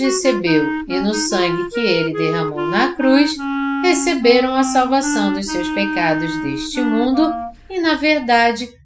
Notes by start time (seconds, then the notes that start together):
0.00 F#4
0.21 F4
0.43 D#4
0.85 C#4
1.09 D#4
1.28 F4
1.71 A#4
2.11 G#4
2.53 F4
2.96 D#4
3.34 C#4
4.19 C4
4.98 D4
5.45 D#4
6.71 D4
7.09 A#3